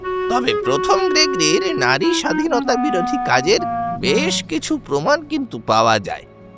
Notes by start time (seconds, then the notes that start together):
0.00 F#4
0.44 G#4
0.62 F#4
1.99 E4
2.22 D#4
2.47 C#4
2.63 B3
3.55 A#3
3.99 F#3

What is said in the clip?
তবে প্রথম গ্রেগরির নারী স্বাধীনতা বিরোধী কাজের বেশ কিছু প্রমাণ কিন্তু পাওয়া যায়।